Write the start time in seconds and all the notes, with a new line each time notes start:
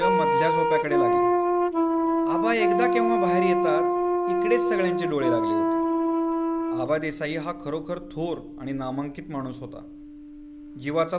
0.00 A#4
0.86 F4
1.70 E4
2.55 F4
5.15 E4
6.87 D4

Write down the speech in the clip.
मधल्या झोप्याकडे लागले. आबा एकदा केव्हा बाहेर येतात इकडेच सगळ्यांचे डोळे लागले होते. आबा देसाई हा खरोखर थोर आणि नामांकित माणूस होता. जीवाचा